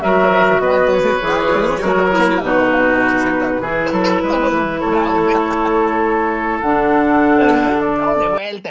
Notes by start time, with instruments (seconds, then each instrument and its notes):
0.00 bassoon F#3, clarinet F#4, oboe A#4, flute E5
0.59 bassoon B3, oboe B4, flute D#5
0.91 flute C#5
1.21 bassoon E3, clarinet G#4
1.81 bassoon F#3, clarinet F#4, oboe A#4
2.11 clarinet E4
2.41 bassoon B2, clarinet D#4, oboe F#4, flute B4
3.60 bassoon E3, clarinet E4, oboe G#4
3.91 bassoon F#3, oboe A4
4.22 bassoon G#3, oboe B4
4.50 bassoon E3
4.79 oboe A4, flute C#5
4.86 bassoon A3
6.60 bassoon D3, clarinet D4, flute F#5
7.80 flute D5